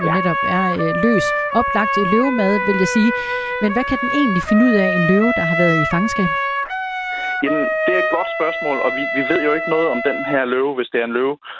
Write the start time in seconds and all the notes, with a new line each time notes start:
0.00 C#5
0.77 D5
1.50 C#5
2.23 B4
3.68 C#5
4.46 D#5
5.20 E5
5.90 C#5
6.69 F#5
7.45 D#5
8.17 E5